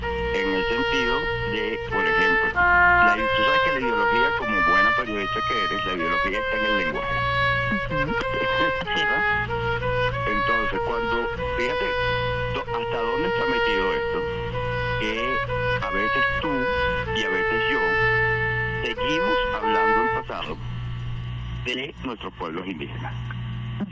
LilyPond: \new Staff \with { instrumentName = "oboe" } { \time 4/4 \tempo 4 = 95 ais'2. a'4 | f'4 c''4 ais'4 d''4 | dis''4. cis''8 c''4 cis''4~ | cis''8 c''16 ais'16 c''4 gis'4 ais'8 b'8 |
cis''4 ais'4 b'2 | ais'2. b'4 | cis''8 b'8 cis''4 b'4 a'4~ | a'2 b'4 a'4 | }